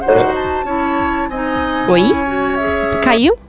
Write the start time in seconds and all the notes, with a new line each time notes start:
0.00 D#4 F#4 C5 F#5
0.34 A5
0.64 C#4 E4 C#5
1.28 C4 D#4 D#5 G#5
1.92 C#4 E4 C#5
2.26 F#4
2.55 G#4 E5